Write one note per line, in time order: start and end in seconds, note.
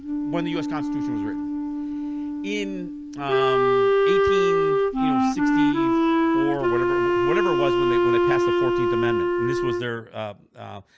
0.00 3.28 D4
3.28 4.92 G4
4.92 5.33 C4
5.35 5.73 D4
5.73 6.55 E4
6.60 9.84 F4